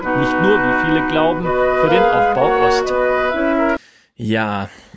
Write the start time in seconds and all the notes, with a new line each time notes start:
0.00 B2 D#4 F#4 B4
1.41 B3 F#4 B4 D#5
1.87 A#3 G#4 F5
2.15 G#3
2.33 A#3 F#4 C#5 F#5
2.83 B3 B4 D#5
3.29 C#4 E4 E5
3.57 A#4